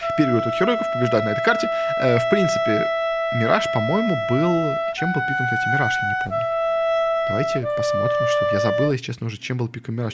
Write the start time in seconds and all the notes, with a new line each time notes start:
0.00 E5
4.96 F#5
6.29 E5
7.62 D5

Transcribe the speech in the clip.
переигрывают тут Херойков, побеждают на этой карте. В принципе, Мираж, по-моему, был... Чем был пиком, кстати, Мираж, я не помню. Давайте посмотрим, что я забыл, если честно, уже чем был пик Мираж.